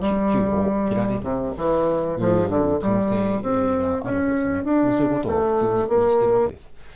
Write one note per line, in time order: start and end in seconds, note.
0.00 1.22 G3
1.22 1.53 C3
1.57 2.19 E3
2.20 2.49 F3
2.49 2.79 D3
2.82 3.42 G3
3.42 4.03 C4
4.03 4.64 C#4
4.64 5.25 D4
5.27 5.88 A3
5.88 6.49 A#3